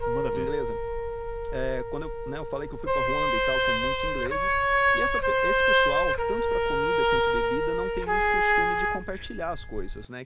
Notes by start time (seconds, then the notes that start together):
0.00 A#4
2.86 C5
4.29 C#5
5.22 C5
6.18 A#4
8.06 G#4